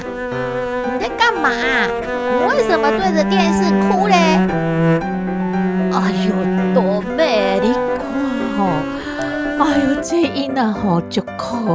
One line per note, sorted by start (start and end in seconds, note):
0.00 1.00 B3
1.03 2.03 A#3
2.05 2.51 B3
2.51 3.01 A3
3.03 3.98 G3
3.98 4.48 F#3
4.51 5.01 E3
5.01 7.01 F#3
7.03 8.00 B3
8.00 9.00 C#4
9.03 10.03 D4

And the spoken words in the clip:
干嘛？你为什么对着电视哭嘞？哎呦，多妹，你看吼，哎呦，这囡仔吼就可